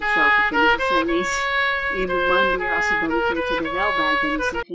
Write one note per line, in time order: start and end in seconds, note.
0.00 0.52 G#4
0.52 0.78 A#4
0.78 1.04 C5
1.07 2.08 C#5
2.08 2.58 C5
2.58 3.09 G#4
3.09 3.35 A#4
3.35 3.61 B4
3.64 4.38 C#5
4.38 4.51 B4
4.54 4.63 A#4